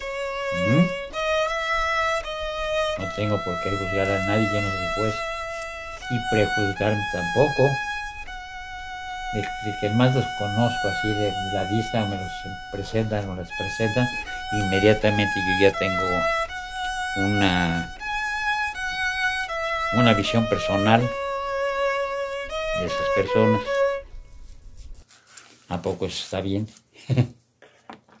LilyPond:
\new Staff \with { instrumentName = "violin" } { \time 4/4 \tempo 4 = 80 cis''4. dis''8 e''4 dis''4 | e''1 | fis''4 gis''2 fis''4~ | fis''1~ |
fis''2 gis''4 fis''4 | gis''4 e''4 fis''2 | gis''4 fis''4 e''4 dis''4 | cis''2 dis''8 cis''8 b'8 cis''8 | }